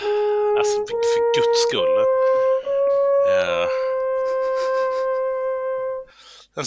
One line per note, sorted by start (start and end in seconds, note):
0.01 0.88 G#4
0.89 1.75 A#4
1.75 2.62 C5
2.63 3.45 C#5
3.45 6.06 C5